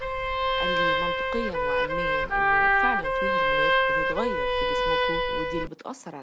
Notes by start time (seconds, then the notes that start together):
0.00 C5
1.53 B4
1.88 C5
2.29 G4
3.03 C5
4.15 B4